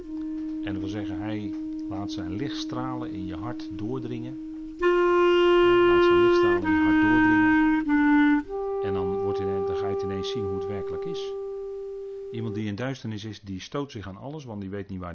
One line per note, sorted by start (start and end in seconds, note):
0.00 4.79 D#4
4.79 6.59 F4
6.62 7.82 D#4
7.85 8.41 D4
8.41 12.61 G4